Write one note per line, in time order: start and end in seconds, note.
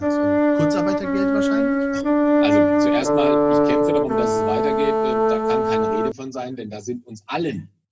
0.00 1.02 D4
1.02 2.03 C#4
2.03 3.03 D4
3.03 4.04 D3
4.08 6.11 A3